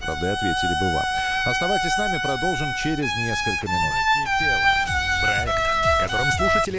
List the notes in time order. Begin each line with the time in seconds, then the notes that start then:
0.00 F#5
3.01 G#5
3.66 A5
4.25 G5
4.85 F#5
5.46 E5
6.09 F#5
6.38 E5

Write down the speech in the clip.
правда» и ответили бы вам. Оставайтесь с нами, продолжим через несколько минут. Накипело. Проект, в котором слушатели